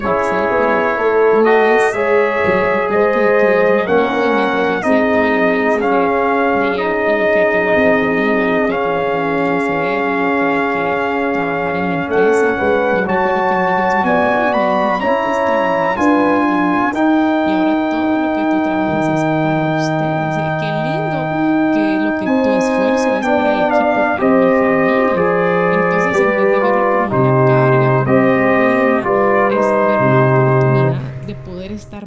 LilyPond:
<<
  \new Staff \with { instrumentName = "trumpet" } { \time 4/4 \tempo 4 = 62 cis''4. dis''8 e''4 dis''4 | fis''4 dis''4 f''4 dis''4~ | dis''4 f''2.~ | f''8 fis''4 a''4 gis''8 b''8 ais''8~ |
ais''8 gis''4 g''2~ g''8~ | g''2. gis''4 | g''8 f''8 dis''4 d''2 | c''4 dis''4 d''8 c''4. | }
  \new Staff \with { instrumentName = "horn" } { \time 4/4 gis'4 a'4 cis''4 c''4 | ais'4 gis'2.~ | gis'1~ | gis'8 a'8 b'8 cis''4 d''4 cis''8~ |
cis''8 b'8 ais'2.~ | ais'2. c''4 | d''4 c''2 b'4 | g'4 c''4 b'4 g'4 | }
  \new Staff \with { instrumentName = "trombone" } { \time 4/4 e'4. fis'8 gis'2 | cis'4 dis'4 cis'4 dis'4~ | dis'4 cis'2.~ | cis'4. fis'2 e'8~ |
e'8 f'4 dis'2~ dis'8~ | dis'1 | d'4 g'4 gis'4 g'8 f'8 | dis'4 g'4 f'8 dis'4. | }
  \new Staff \with { instrumentName = "tuba" } { \time 4/4 cis'8 b8 a4 gis8 fis8 gis4 | ais4 c'4 cis'2 | c'4 cis'2.~ | cis'8 a8 gis8 fis4 b4 cis'8~ |
cis'8 d'4 dis'2 dis8~ | dis2 dis'4 c'4 | b4 c'4 f4 g4 | c4 c'4 g4 c4 | }
>>